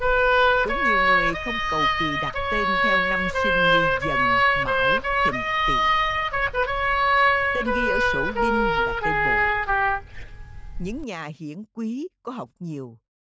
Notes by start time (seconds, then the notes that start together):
0.00 B4
0.68 C#5
1.33 D#5
2.34 C#5
3.33 C5
4.01 C#5
4.66 C5
5.03 C#5
5.32 D#5
6.31 C#5
6.53 B4
6.66 C#5
7.65 B4
8.35 A#4
9.01 G#4
9.66 G4